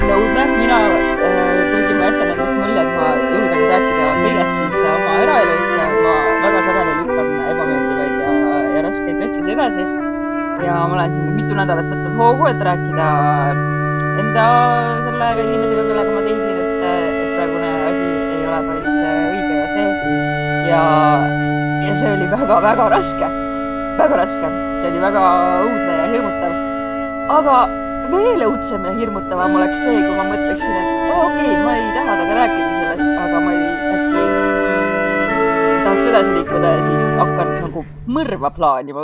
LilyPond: <<
  \new Staff \with { instrumentName = "trumpet" } { \time 4/4 \tempo 4 = 51 c''4 d''4 e''2 | d''4 c''4 b'4 a'4~ | a'2. d''4~ | d''4 e''2. |
fis''2. e''4~ | e''1~ | e''4 fis''4 a''4~ a''16 g''8. | fis''4 e''2 d''4 | }
  \new Staff \with { instrumentName = "trumpet" } { \time 4/4 g'2. c''4 | b'4 a'4 g'2 | fis'8 e'8 fis'2.~ | fis'4 a'2.~ |
a'1~ | a'1~ | a'1~ | a'4 b'4 a'8 g'8 fis'4 | }
  \new Staff \with { instrumentName = "cello" } { \time 4/4 e'4 d'4 c'2 | g'8 f'8 e'4 d'2~ | d'1~ | d'4 cis'2. |
d'2. cis'4~ | cis'1~ | cis'4 d'4 e'8 d'8 e'4 | d'2 cis'4 a4 | }
  \new Staff \with { instrumentName = "tuba" } { \time 4/4 c'4 b4 c'8 b8 a8 f8 | g4 a4 b8 c'8 d'4~ | d'4 d2.~ | d4 a2. |
d'4 d2 a4~ | a1~ | a4 d'4 cis'2 | d'4 g4 a4 d4 | }
>>